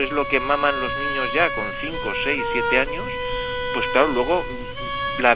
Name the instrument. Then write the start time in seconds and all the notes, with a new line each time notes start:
oboe
0.00 C#5
1.92 B4
2.37 A#4
2.86 B4
4.75 C#5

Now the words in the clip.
es lo que maman los niños ya con 5, 6, 7 años, pues claro, luego la